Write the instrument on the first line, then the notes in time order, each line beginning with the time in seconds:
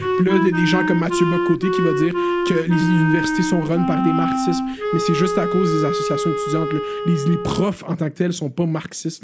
clarinet
0.00 F#4
0.26 E4
0.49 D#4
1.07 F4
1.58 F#4
2.10 F4
2.68 D#4
3.71 C4
4.77 G#4